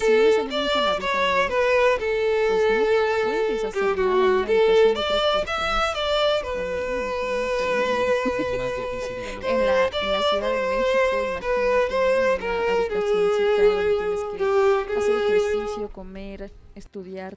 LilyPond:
\new Staff \with { instrumentName = "violin" } { \time 4/4 \tempo 4 = 121 a'4 d''4 cis''4 b'4 | a'2.~ a'8 g'8 | fis'4 a'4 d''4 e''4 | d''4 b'2.~ |
b'2. c''4 | d''4 c''2 b'4 | c''4 ais'4 gis'2~ | gis'4 g'4 gis'2 | }